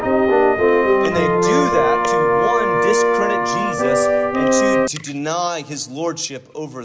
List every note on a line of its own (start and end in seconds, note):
0.00 0.29 C4
0.00 0.28 D#4
0.00 0.57 G4
0.00 1.41 D#5
0.29 0.56 A#3
0.29 0.57 D4
0.57 0.84 A3
0.57 1.11 C4
0.57 0.85 F4
0.84 1.12 G3
0.84 1.13 G4
1.11 1.70 F3
1.11 3.75 F4
1.11 1.68 A4
1.43 4.33 D5
1.68 3.78 A#3
1.68 3.76 A#4
3.77 4.33 B3
3.77 4.88 G4
3.77 4.32 D5
4.32 4.88 C4
4.32 4.88 C5
4.32 4.88 D#5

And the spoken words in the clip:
And they do that to one, discredit Jesus, and two, to deny his lordship over